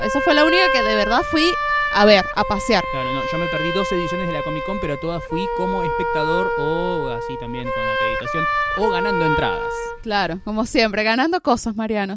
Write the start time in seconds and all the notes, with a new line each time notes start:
0.00 C5
1.16 D5
2.36 C5
5.29 A#4
7.64 C5
8.24 D5
8.80 A#4